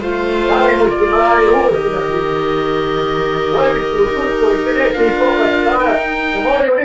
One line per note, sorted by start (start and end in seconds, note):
0.00 0.86 A3
0.00 1.72 F4
0.00 0.86 C5
0.00 0.88 F5
0.86 1.70 A#3
0.86 6.63 A#4
0.86 1.72 D5
1.70 4.06 D#3
1.70 4.93 G4
1.70 4.92 D#5
4.09 4.94 D#4
4.92 5.80 D4
4.92 5.78 F4
4.92 5.78 F5
5.78 6.63 D#4
5.78 6.63 G5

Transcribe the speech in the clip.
da li muslimani uvosti na primjer. U Egiptu, u Turskoj, gdje neće i poklad stranac, ne moraju